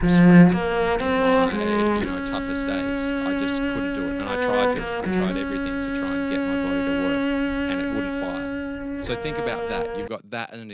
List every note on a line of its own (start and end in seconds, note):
0.01 0.52 F3
0.52 0.99 A#3
0.99 1.50 C4
1.51 2.02 G#3
2.04 4.26 C#4
4.26 4.76 B3
4.78 5.03 A#3
5.05 5.27 F#3
5.27 9.05 C#4
9.07 10.08 A#3